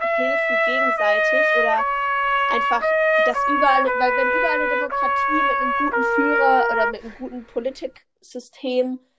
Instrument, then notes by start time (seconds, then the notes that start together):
trumpet
0.00 E5
0.97 D#5
1.77 C#5
2.81 D#5
3.34 C#5
3.86 B4
4.90 C#5
5.92 A#4